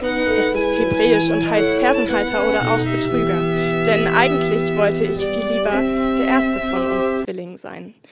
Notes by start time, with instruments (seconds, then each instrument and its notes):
0.00 tuba B3, viola D#4, horn B4, violin F#5
0.26 tuba A3
0.52 tuba G#3, viola E4, violin G#5
0.79 tuba F#3
1.02 tuba E3
1.27 horn C#5
1.44 horn D#5
1.54 tuba A3, horn C#5, violin F#5
1.85 violin G#5
1.93 violin A5
2.08 tuba B3, horn B4, violin F#5
2.35 viola C#4
2.60 tuba B2, viola D#4, horn A4
2.85 horn G4, violin E5
3.09 tuba E3, viola B3
5.15 tuba G3, violin D5
5.70 viola C4, tuba C4, violin E5
6.71 viola G4, horn C5